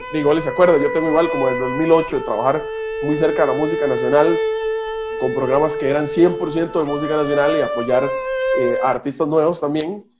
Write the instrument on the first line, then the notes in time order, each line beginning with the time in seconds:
violin
0.00 B4
2.12 A4
6.87 D5
7.89 C5